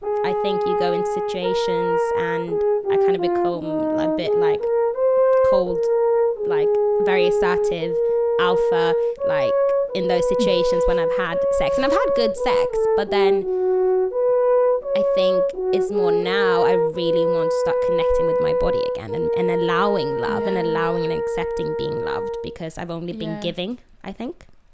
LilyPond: \new Staff \with { instrumentName = "horn" } { \time 4/4 \tempo 4 = 85 gis'2 ais'4. gis'8 | g'8 f'8 dis'4 gis'8 ais'8 c''4 | ais'4 gis'2 ais'4~ | ais'4 cis''4 b'2 |
cis''4. b'8 a'8 g'8 fis'4 | b'4 cis''4 fis'8 gis'8 ais'4 | b'2. ais'4~ | ais'1 | }